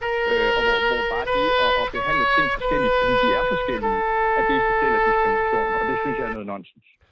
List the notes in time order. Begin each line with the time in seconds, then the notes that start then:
0.01 A#4
1.25 B4
1.94 C#5
2.60 B4
3.81 A4